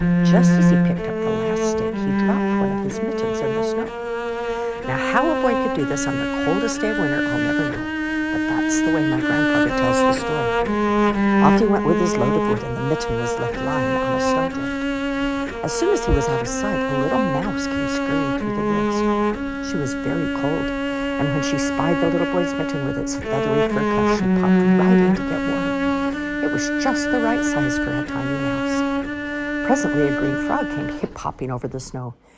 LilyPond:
\new Staff \with { instrumentName = "cello" } { \time 4/4 \tempo 4 = 62 f4 a4 g4 a4 | ais4 c'4 cis'4 d'4 | dis'4. d'8 c'8 ais8 gis8 g8 | gis4 ais4 c'4 cis'4 |
ais4 c'4 cis'4 gis4 | cis'1 | a8 gis8 fis4 cis'4 d'4~ | d'4 cis'4 d'2 | }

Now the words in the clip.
Just as he picked up the last stick, he dropped one of his mittens in the snow. Now, how a boy could do this on the coldest day of winter, I'll never know, but that's the way my grandfather tells the story. Off he went with his load of wood, and the mitten was left lying on a snowdrift. As soon as he was out of sight, a little mouse came scurrying through the woods. She was very cold, and when she spied the little boy's mitten with its feathery fur cuff, she popped right in to get warm. It was just the right size for a tiny mouse. Presently, a green frog came hip hopping over the snow.